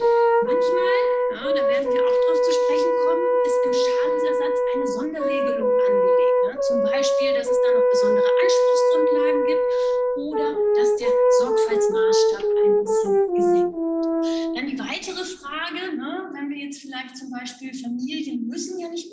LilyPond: \new Staff \with { instrumentName = "horn" } { \time 4/4 \tempo 4 = 131 ais'4 b'2 cis''4 | b'1~ | b'2.~ b'16 cis''8.~ | cis''16 b'2 cis''4.~ cis''16~ |
cis''16 b'2.~ b'8.~ | b'2~ b'8 a'8 gis'4 | b'4 a'8 gis'8 a'4 gis'4 | a'8 g'8 f'4 e'2 | }